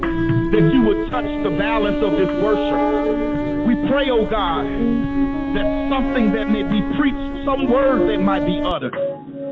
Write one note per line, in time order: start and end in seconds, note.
0.00 1.09 E4
1.09 4.35 D4
4.35 7.62 C#4
7.65 8.71 D4